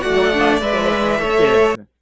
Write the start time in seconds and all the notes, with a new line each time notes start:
0.00 A3 F#4 D5 F#5
0.33 D4
0.61 G#3 B4 E5
1.18 A3 A4 C#5